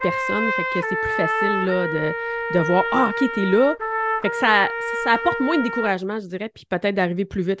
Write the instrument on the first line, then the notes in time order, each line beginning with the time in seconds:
trumpet
0.00 C5
0.82 A4
1.67 A#4
3.80 A4
4.24 A#4